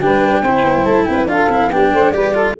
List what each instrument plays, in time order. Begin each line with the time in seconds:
0.00 tuba G3, cello D4, saxophone B4, flute G5
0.41 tuba C4, cello E4, saxophone C5
0.63 tuba B3
0.84 tuba A3, flute A5
1.04 tuba C4, saxophone B4, flute G5
1.25 tuba D4, cello F4, saxophone A4, flute F5
1.48 tuba C4, cello E4
1.69 tuba B3, cello D4, saxophone G4, flute G5
1.92 tuba A3, saxophone C5
2.11 tuba G3, cello G4, saxophone B4, flute D5
2.33 cello F4, saxophone A4